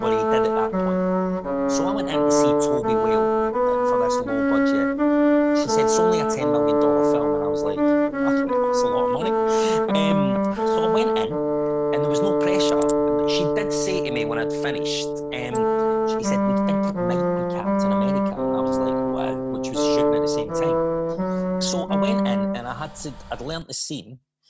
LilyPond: \new Staff \with { instrumentName = "bassoon" } { \time 4/4 \tempo 4 = 85 a4 fis4 cis4 d4 | a4 b4 cis'4 d'4 | a4 d2 d'8 cis'8 | b4 a4 g4 a4 |
d1~ | d2 a4 g4 | f4 g4 c2 | d4 e4 fis4 g4 | }